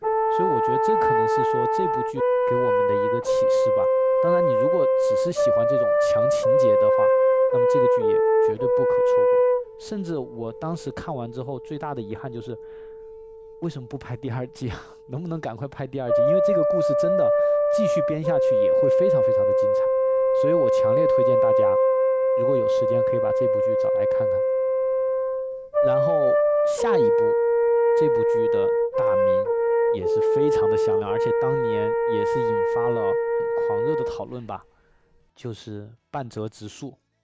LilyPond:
\new Staff \with { instrumentName = "horn" } { \time 4/4 \tempo 4 = 56 a'2 b'4 c''4~ | c''4 d''4 c''4 b'8 a'8 | b'4 a'2.~ | a'2. d''4~ |
d''4 c''2.~ | c''1 | d''4 ais'2 c''8 ais'8 | a'4 ais'2. | }